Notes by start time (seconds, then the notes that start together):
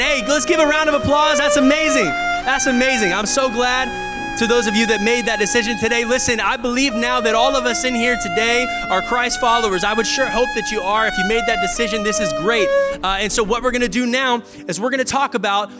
0.03 D#5
1.22 D5
1.62 D#5
2.03 F5
2.42 G5
3.25 G#5
6.88 D#5
7.68 F5
9.30 F#5
9.72 G#5
10.95 F#5
11.33 F5
11.75 D#5
12.56 C#5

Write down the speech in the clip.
Hey, let's give a round of applause. That's amazing. That's amazing. I'm so glad to those of you that made that decision today, listen, I believe now that all of us in here today are Christ followers. I would sure hope that you are. If you made that decision, this is great. Uh, and so, what we're going to do now is we're going to talk about